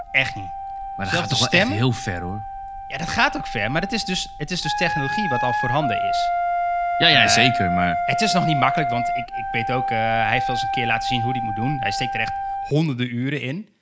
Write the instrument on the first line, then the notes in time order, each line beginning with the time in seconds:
flute
0.00 G5
4.62 G#5
5.80 F5
9.25 G5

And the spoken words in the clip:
Echt niet. Maar dat Zelfs gaat toch wel echt heel ver hoor. Ja, dat gaat ook ver. Maar het is dus, het is dus technologie wat al voorhanden is. Ja, ja, Eh, zeker. Maar Het is nog niet makkelijk, want ik, ik weet ook... eh, hij heeft wel eens een keer laten zien hoe hij het moet doen. Hij steekt er echt honderden uren in.